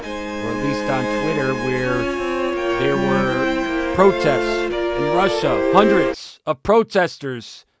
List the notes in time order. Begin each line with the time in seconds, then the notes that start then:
0.00 G#3 D#4 C5 G#5
1.83 C#4 F4 C#5
2.18 C4
2.53 A#3 G5
2.94 G3
3.25 C4 E4 C5
3.65 A#3
3.97 A3 F4 F5
4.70 A#3 A#4 D5
5.27 A4
5.41 E4 G4 C5
5.80 C4
5.99 A#3